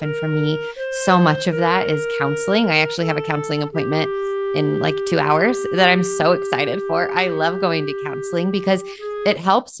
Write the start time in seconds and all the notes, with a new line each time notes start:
0.00 A#4
0.75 C5
1.49 A#4
2.99 A4
3.72 G4
8.98 G#4